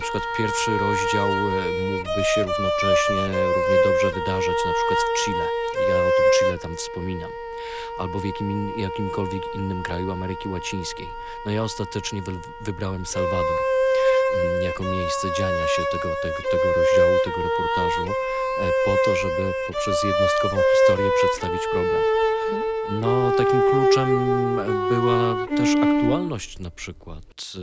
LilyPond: \new Staff \with { instrumentName = "violin" } { \time 4/4 \tempo 4 = 73 ais'2~ ais'8 dis''8 d''4 | c''4 ais'2 c''4 | ais'1~ | ais'1 |
c''2 cis''2 | c''4 ais'4 c''2 | d''4 c''8 b'8 a'2 | g'2 fis'4 d'4 | }